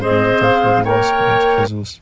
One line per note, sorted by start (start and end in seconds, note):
0.00 0.85 C4
0.00 0.84 G#4
0.00 0.83 C5
0.00 0.42 D#5
0.42 0.84 F5
0.84 1.68 A#3
0.84 1.68 A#4
0.84 1.67 C#5
0.84 1.67 G5